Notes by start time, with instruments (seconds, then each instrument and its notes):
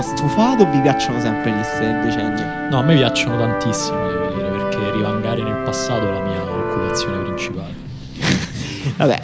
0.00 bassoon C#4, clarinet E4, oboe A4, flute A5
0.58 flute G5
1.10 bassoon D4, clarinet D4, flute F#5
2.72 bassoon C4, flute E5
3.25 bassoon B3, oboe G4, flute D5
3.78 bassoon A3, oboe A4
4.31 bassoon G3, clarinet G4, oboe B4
5.37 bassoon C4, oboe C5, flute E5
5.94 bassoon B3
6.45 bassoon A3, clarinet F4, oboe B4, flute D5
6.99 bassoon G#3